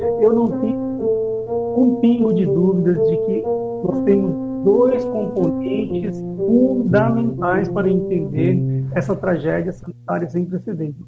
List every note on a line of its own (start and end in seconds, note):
0.00 0.49 A#3
0.49 0.99 C4
0.99 1.46 A3
1.46 2.19 A#3
2.19 2.43 A3
2.44 2.93 G3
2.95 3.43 A3
3.43 3.89 A#3
3.89 4.87 C4
4.90 5.38 B3
5.38 5.87 C4
5.89 6.37 F3
6.37 6.86 G3
6.89 7.37 C3
7.37 7.49 F3
7.49 7.61 E3
7.61 7.82 F3
7.82 8.31 G3
8.35 8.84 C3